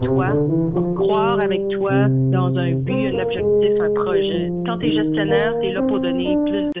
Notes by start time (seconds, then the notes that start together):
0.00 C3
0.25 D3
0.48 E3
0.74 F3
0.96 G3
1.89 C3
2.88 C4
3.13 A#3
3.37 G#3
4.09 G3
4.32 F3
4.81 D#3
5.27 A#3
5.76 C4
6.24 D4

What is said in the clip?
toi pour croire avec toi dans un but, un objectif, un projet. Quand tu es gestionnaire, tu es là pour donner plus de